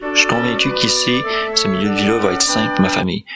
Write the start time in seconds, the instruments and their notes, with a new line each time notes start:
0.00 bassoon D4, clarinet F#4, oboe A4, flute D5
0.32 bassoon C#4
0.60 bassoon B3, oboe B4
0.95 oboe D5
1.20 bassoon A3, clarinet A4, flute E5
1.51 oboe C#5
1.83 bassoon D4, oboe D5, flute F#5
2.16 bassoon C#4
2.45 bassoon B3, clarinet D4, flute G5